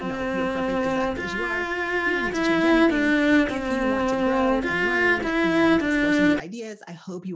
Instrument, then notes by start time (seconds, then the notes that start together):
cello
0.00 C4
1.16 F4
2.32 E4
2.90 D4
3.49 C4
4.62 F4
5.23 E4
5.80 D4